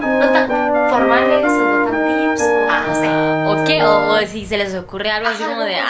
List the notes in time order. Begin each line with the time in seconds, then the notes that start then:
0.00 C4 D#4 C5 G#5
0.47 B3 D4 D5 G5
0.73 F5
0.94 C4 G4 C5 D#5
1.40 D4 F4 A#4 F5
1.88 D#4 G5
2.37 A#3 D4 G#5
2.83 D#3 D#4 G5
3.75 A#3 D4 F5
4.00 G#4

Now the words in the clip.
no tan formales o no tan tips o no sé. ¿O qué? O, o si se les ocurre algo así como de, así.